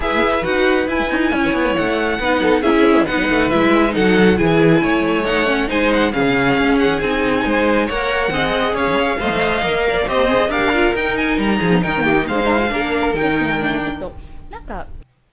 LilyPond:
<<
  \new Staff \with { instrumentName = "violin" } { \time 4/4 \tempo 4 = 137 e''4 fis''4 gis''2 | fis''2 e''4 fis''4 | e''4 fis''4 gis''2 | fis''4 gis''8 fis''8 f''4. fis''8 |
gis''2 fis''2 | f''2. dis''4 | f''4 g''8 gis''8 ais''4 g''4 | f''2 g''2 | }
  \new Staff \with { instrumentName = "violin" } { \time 4/4 b'2. cis''4~ | cis''4 b'8 a'8 gis'4 b'4~ | b'4 a'4 gis'4 cis''4~ | cis''4 c''4 gis'2~ |
gis'4 c''4 cis''4 dis''4 | cis''4 dis''4. d''8 c''4 | ais'2~ ais'8 gis'8 ais'8 g'8 | c''4 ais'2. | }
  \new Staff \with { instrumentName = "viola" } { \time 4/4 gis'4 fis'4 e'2~ | e'4 dis'4 e'4 dis'4 | e'4 dis'4 e'2 | dis'8 cis'8 dis'4 cis'2 |
dis'2 ais'4 gis'4~ | gis'4 c''4 ais'4 g'8 gis'8 | g'8 f'8 dis'2.~ | dis'4 d'4 dis'4 d'4 | }
  \new Staff \with { instrumentName = "cello" } { \time 4/4 e'4 dis'4 e'8 dis'8 cis'8 b8 | a4 b4 cis'4 b8 a8 | gis4 fis4 e4 a4~ | a4 gis4 cis4 cis'4 |
c'4 gis4 ais4 c'4 | cis'4 a4 ais4 c'4 | d'4 dis'4 g8 f8 dis4 | gis4 ais4 dis2 | }
>>